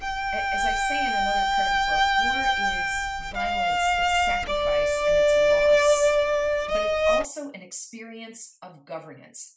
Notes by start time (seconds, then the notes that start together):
0.00 G5
3.34 F5
4.47 D5
6.68 D#5